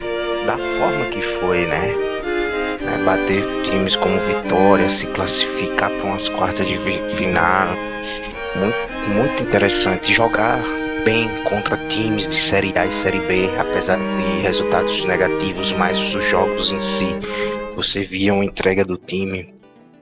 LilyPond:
<<
  \new Staff \with { instrumentName = "violin" } { \time 4/4 \tempo 4 = 108 d''4 f''4 d''4. dis''8 | f''4 g''4 dis''4 f''4 | g''4 dis''2.~ | dis''4 gis''2 g''4 |
gis''4 f''4 g''2~ | g''2. f''4 | dis''4 cis''4 b'4 ais'4 | dis''4 c''4 cis''4 c''4 | }
  \new Staff \with { instrumentName = "violin" } { \time 4/4 ais'4 c''4 ais'2 | gis'4 g'2 c''4 | b'4 g'2 c''4~ | c''2. cis''4 |
c''4 ais'2.~ | ais'2. b'8 ais'8~ | ais'8 gis'8 ais'4 gis'4 g'4 | ais'4 gis'4 ais'4 gis'4 | }
  \new Staff \with { instrumentName = "viola" } { \time 4/4 f'2. g'4 | f'8 dis'8 d'4 dis'4 gis'4 | d'4 dis'2.~ | dis'2. ais'4 |
dis'4 f'4 dis'2~ | dis'1~ | dis'1~ | dis'1 | }
  \new Staff \with { instrumentName = "cello" } { \time 4/4 ais4 a4 ais4 dis,8 dis'8 | d'8 c'8 b4 c'4 gis4 | g4 c'2 gis4~ | gis2. ais4 |
c'4 d'4 dis'2~ | dis'4 dis2 gis8 ais8 | b4 g4 gis4 dis4 | g4 gis4 g4 gis4 | }
>>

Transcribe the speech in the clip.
da forma que foi, né? né? Bater times como Vitória, se classificar para umas quartas de final, muito, muito interessante. Jogar bem contra times de Série A e Série B, apesar de resultados negativos, mas os jogos em si, você via uma entrega do time,